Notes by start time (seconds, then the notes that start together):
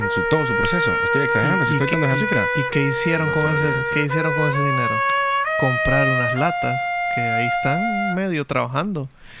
0.00 A#4
1.79 B4
2.71 A#4
4.09 B4
4.53 C#5
5.44 D#5
6.36 F5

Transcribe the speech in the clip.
en su, todo su proceso. Estoy exagerando, si estoy dando esa cifra. ¿Y qué hicieron, con ese, qué hicieron con ese dinero? Comprar unas latas que ahí están medio trabajando.